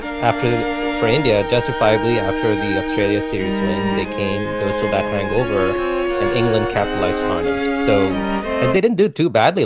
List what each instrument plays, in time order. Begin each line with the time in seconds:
0.00 cello A#3, viola D4, violin A#4 F5
1.34 cello D#4, viola D#4, violin G5
3.38 cello G3, violin A#5
4.04 cello G#3, violin C5 G#5
5.38 cello C#4, viola F4, violin C#5
5.77 cello C4
6.06 cello A#3, violin F#5
6.73 cello C4, viola D#4, violin G#4
7.42 viola C#4, cello C#4, violin F5
8.10 cello G3, violin A#4 D#5
8.42 cello A3, viola C4, violin C5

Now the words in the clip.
after for India, justifiably after the Australia series win, they came. There was still that hangover, and England capitalized on it. So and they didn't do too badly.